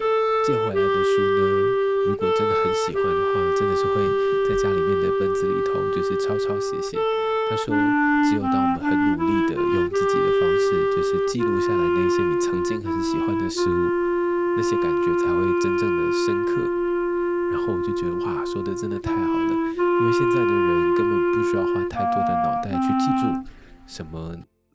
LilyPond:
\new Staff \with { instrumentName = "clarinet" } { \time 4/4 \tempo 4 = 82 a'4 g'2 a'4 | g'1~ | g'4. a'4 d'4 c'8 | d'8 e'8 f'8 g'2 f'8~ |
f'4. e'4 f'4.~ | f'1~ | f'2 e'4 f'4~ | f'2 ais4 c'4 | }